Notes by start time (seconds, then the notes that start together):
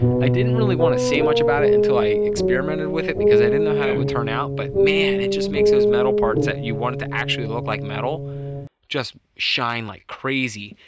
0.00 B2
0.79 B3
1.19 A#3
1.57 G#3
2.36 F#3
3.17 G#3
3.95 C#3
4.74 G3
5.54 G#3
6.35 C#3